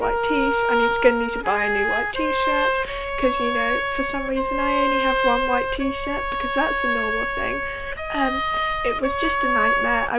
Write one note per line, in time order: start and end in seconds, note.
0.00 1.43 A#4
1.43 2.14 G#4
2.14 2.86 C5
2.86 4.30 C#5
4.35 5.78 C5
5.78 7.95 C#5
7.96 9.02 D#5
9.02 10.09 C#5